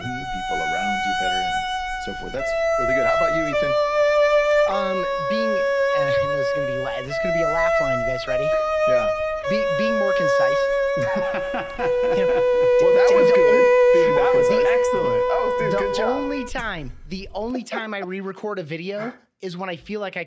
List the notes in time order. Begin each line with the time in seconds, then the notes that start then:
0.00 F#5
2.38 E5
3.52 D5
4.71 C#5
7.09 E5
8.26 D#5
9.43 C#5
11.78 B4